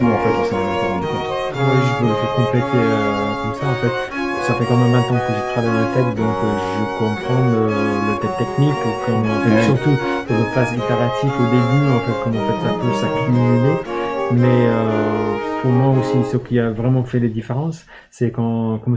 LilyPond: <<
  \new Staff \with { instrumentName = "violin" } { \time 4/4 \tempo 4 = 117 ais'4 cis''4 dis''4 f''4 | dis''4 f''2 fis''4 | gis''4 ais''4 gis''2 | fis''2. gis''4 |
ais''2 gis''4 fis''4 | gis''4 dis''4 f''2 | dis''4 cis''4 c''4 cis''4 | c''4 ais'2 gis'4 | }
  \new Staff \with { instrumentName = "saxophone" } { \time 4/4 f'4 ais'4. c''8 cis''4 | c''4 cis''2~ cis''8 c''8 | cis''2 dis''4 cis''8 b'8 | ais'2 cis''2~ |
cis''2~ cis''8 b'8 ais'4 | gis'8 ais'8 c''4 cis''4. c''8 | ais'8 gis'8 ais'4 gis'8 g'8 f'8 g'8 | gis'2~ gis'8 g'8 dis'4 | }
  \new Staff \with { instrumentName = "saxophone" } { \time 4/4 cis'4 f'4 fis'4 gis'4~ | gis'2. fis'4 | f'4 fis'2 f'4 | cis'2 fis'4 f'4 |
fis'2 f'4 fis'8 f'8 | dis'4 gis'2 cis'4 | dis'2. cis'4 | dis'4 f'4 dis'8 cis'8 c'4 | }
  \new Staff \with { instrumentName = "double bass" } { \time 4/4 ais2 dis4 cis4 | gis4 cis'2 dis'4 | cis'8 b8 ais4 b4 cis'4 | fis2 ais4 cis'4 |
fis8 gis8 ais8 b8 cis'4 dis'8 cis'8 | c'8 ais8 gis4 cis'8 c'8 ais8 gis8 | g8 f8 g8 dis8 gis4 ais4 | c'4 d'4 dis'4 gis4 | }
>>